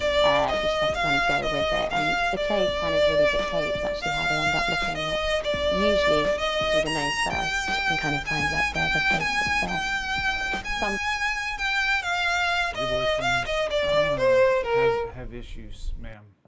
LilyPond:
\new Staff \with { instrumentName = "violin" } { \time 4/4 \tempo 4 = 127 d''4 dis''4 f''4 dis''4 | f''4 d''2.~ | d''8 f''2 dis''4 d''8~ | d''4. dis''4 ais''4 g''8~ |
g''4. gis''4 g''4 gis''8~ | gis''8 g''2 gis''4.~ | gis''8 g''4 f''4. dis''4 | f''8 dis''8 d''4 c''4 ais'4 | }